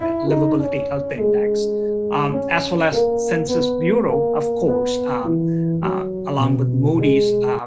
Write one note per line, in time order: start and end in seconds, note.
0.00 0.29 E4
0.30 0.59 D#4
0.59 1.17 C#4
1.17 2.31 G#3
2.31 2.89 C#4
2.92 3.48 A#3
3.48 4.06 B3
4.08 4.66 A#3
4.67 5.24 B3
5.24 5.81 E3
5.81 6.38 F#3
6.38 6.96 B2
7.00 7.58 G#3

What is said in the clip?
livability health index, um, as well as Census Bureau, of course, um, uh, along with Moody's,